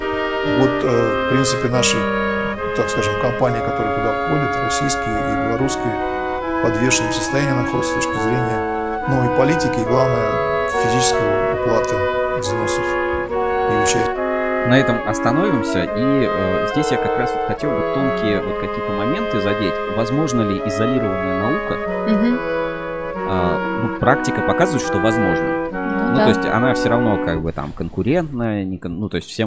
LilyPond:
<<
  \new Staff \with { instrumentName = "flute" } { \time 4/4 \tempo 4 = 70 dis''1 | f''2~ f''8 fis''4 gis''8~ | gis''4. fis''2 e''8~ | e''8 fis''8 e''8 dis''4 cis''4 fis''8~ |
fis''8 dis''4 cis''8. e''16 dis''4 fis''8~ | fis''8 e''4 dis''2~ dis''8 | e''4 dis''4 cis''2 | b'2 ais'4 b'4 | }
  \new Staff \with { instrumentName = "oboe" } { \time 4/4 ais'4 c''4 cis''4 c''4 | cis''2. b'4~ | b'8 cis''2 b'4 cis''8~ | cis''4. b'4 gis'4 cis''8~ |
cis''8 gis'4. ais'8 c''4.~ | c''8 cis''4 c''2~ c''8 | dis''8 cis''4 b'4. ais'4 | fis'4 g'4 fis'2 | }
  \new Staff \with { instrumentName = "clarinet" } { \time 4/4 g'4. gis'8 ais'4 gis'4~ | gis'2~ gis'8 fis'4 e'8~ | e'2~ e'8 dis'4 gis'8~ | gis'8 fis'2 f'4 fis'8~ |
fis'4. e'4 gis'4 a'8~ | a'8 gis'2.~ gis'8~ | gis'2. fis'8 e'8 | dis'4 e'4 cis'4 d'4 | }
  \new Staff \with { instrumentName = "bassoon" } { \time 4/4 dis'8 d'8 c'4 g4 gis4 | cis2 cis'8 dis'4 e'8 | dis'8 cis'8 b8 a4 b4.~ | b8 ais4 b2 ais8~ |
ais8 c'4 cis'4 gis4 dis8~ | dis8 e8 fis8 gis2~ gis8 | cis4 gis8 fis8 e4 fis4 | b,4 e4 fis4 b,4 | }
>>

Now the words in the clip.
Вот, э, в принципе, наши, так скажем, компании, которые туда входят, российские и белорусские, в подвешенном состоянии находятся с точки зрения ну, и политики, и, главное, физического уплаты взносов и участия. На этом остановимся. И э, здесь я как раз вот хотел бы тонкие вот какие-то моменты задеть. Возможно ли изолированная наука? Мгм. А, ну, практика показывает, что возможно. Ну, Ну, да. то есть она все равно как бы там конкурентная, не кон- ну, то есть все